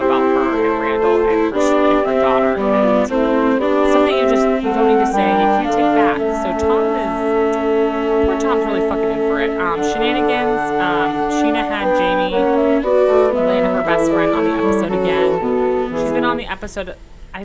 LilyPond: <<
  \new Staff \with { instrumentName = "flute" } { \time 4/4 \tempo 4 = 117 c''2. d''4 | e''4 d''4 c''4 d''4 | e''4 fis''4 g''4 f''4 | e''1~ |
e''2. fis''4~ | fis''2. g''4 | fis''8 e''8 d''4 e''4. d''8 | cis''4 a'2 gis'4 | }
  \new Staff \with { instrumentName = "horn" } { \time 4/4 g'4 a'2 g'4~ | g'4. f'8 e'4 g'4~ | g'4 a'4 ais'4 a'4~ | a'1~ |
a'1~ | a'2. b'4 | cis''4 b'2 a'8 gis'8 | a'4 cis'4 fis'4 e'4 | }
  \new Staff \with { instrumentName = "viola" } { \time 4/4 e'2 f'8 e'8 d'4 | c'4 b4 c'4 d'4 | c'2 d'2 | cis'1~ |
cis'2. d'4~ | d'1 | cis'4 fis'4 b4 e'4~ | e'4 fis'4 b2 | }
  \new Staff \with { instrumentName = "bassoon" } { \time 4/4 c'4 a2 b4 | c'4 g4 a4 b4 | c'4 a4 g4 d4 | a1~ |
a2. d4~ | d2 d'4 b4 | ais4 b8 a8 gis8 fis8 e4 | a8 g8 fis8 e8 b,4 e4 | }
>>